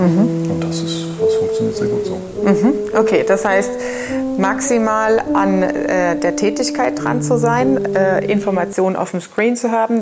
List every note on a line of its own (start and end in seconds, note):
0.01 1.17 E3
1.17 1.73 A3
1.73 2.02 G#3
2.02 2.31 F#3
2.35 2.90 G#3
2.90 3.48 A3
3.48 4.07 B3
4.08 4.62 C4
4.62 5.20 C#4
5.25 6.98 D4
6.98 7.56 D3
7.58 8.73 G3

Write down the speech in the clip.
Und das ist, das funktioniert sehr gut so. Okay, das heißt, maximal an äh, der Tätigkeit dran zu sein, äh, Informationen auf dem Screen zu haben,